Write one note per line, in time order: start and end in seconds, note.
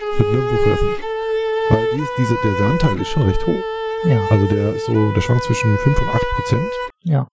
0.00 0.98 G#4
1.01 1.98 A4
1.98 2.96 B4
2.97 4.93 A4
4.93 6.90 B4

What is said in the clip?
Wird nirgendwo veröffentlicht. Weil die ist, diese, der, der Anteil ist schon recht hoch. Ja. Also der ist so, der schwankt zwischen 5 und 8 Prozent ja.